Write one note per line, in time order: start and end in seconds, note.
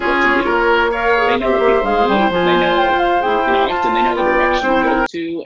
0.00 0.45 C#4
0.00 0.92 F4
0.00 0.43 G#4
0.00 0.92 C#5
0.44 1.39 A#3
0.44 0.90 A#4
0.91 1.15 A#4
0.91 1.37 C#5
0.91 1.38 F5
1.16 1.40 G#4
1.39 1.58 C4
1.39 1.84 G4
1.39 4.15 C5
1.39 1.85 E5
1.58 1.81 A#3
1.83 2.06 G#3
1.83 2.18 G#4
1.83 2.08 F5
2.08 2.30 G3
2.08 2.31 G5
2.18 2.29 E4
2.30 2.76 F3
2.30 3.19 F4
2.30 2.78 G#5
2.78 3.25 F4
2.78 2.99 G5
2.99 3.21 F5
3.19 3.70 E4
3.19 3.42 G#4
3.19 3.67 G5
3.45 3.68 G4
3.68 4.61 F4
3.68 4.14 F4
3.68 4.14 A5
4.14 4.60 B3
4.14 4.62 D5
4.14 5.06 G5
4.61 5.06 C4
4.61 5.06 E4
4.61 4.85 C5
4.85 5.06 A#4